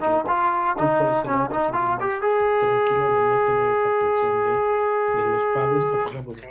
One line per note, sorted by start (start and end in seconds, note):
0.00 0.24 D#4
0.27 0.76 F4
0.77 1.25 D#4
1.25 1.50 C#4
1.51 1.73 D#4
1.73 1.97 F4
2.00 2.21 G4
2.21 6.11 G#4